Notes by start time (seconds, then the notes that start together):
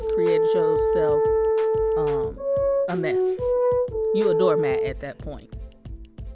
0.00 A4
2.37 C#5
2.89 F#4
3.37 B4
3.91 A4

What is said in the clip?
created yourself um, a mess. You a doormat at that point.